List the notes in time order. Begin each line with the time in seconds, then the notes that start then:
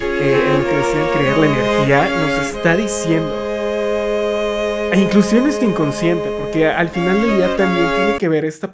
0.00 C#4 F4 G#4 C#5
0.31 C4
0.61 A#3 A#4
0.93 C#5
1.26 G#3 G#4 D#5
1.57 C5
1.87 C#4 C#5 F5
2.51 G#3 C5 D#5
6.92 C#4 C#5 F5
7.26 F#4 D#5
7.42 C5
7.57 G#4 C#5 F5